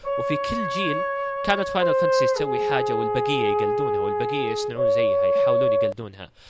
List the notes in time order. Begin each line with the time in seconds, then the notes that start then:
0.03 C#5
1.79 C5
2.36 G#4
4.75 C#5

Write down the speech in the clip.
وفي كل جيل كانت فاينل فانتسي تسوي حاجة والبقية يقلدونها والبقية يصنعون زيها يحاولون يقلدونها.